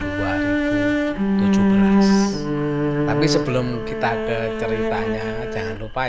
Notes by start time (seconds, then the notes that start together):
0.00 D4
1.16 G3
2.32 D3
3.46 A3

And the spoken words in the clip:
2017. Tapi sebelum kita ke ceritanya, jangan lupa